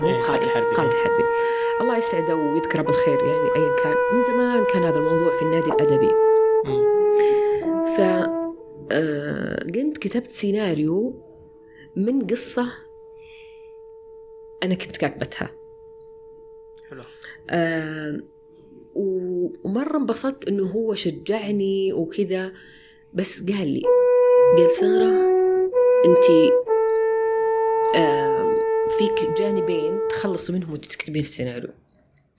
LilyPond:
\new Staff \with { instrumentName = "horn" } { \time 4/4 \tempo 4 = 63 ais'2. b'4~ | b'2 a'4 gis'4 | e'4 a'2.~ | a'1~ |
a'1~ | a'1~ | a'4 b'4 fis'4 b'4 | a'1 | }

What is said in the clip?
هو إيه، خالد الحربي. خالد الحربي. الله يسعده ويذكره بالخير يعني ايا كان. من زمان كان هذا الموضوع في النادي الأدبي. ف آه، قمت كتبت سيناريو من قصة أنا كنت كاتبتها حلو. آه ومرة انبسطت إنه هو شجعني وكذا بس قال لي قال سارة انت فيك جانبين تخلصي منهم وانت تكتبين السيناريو.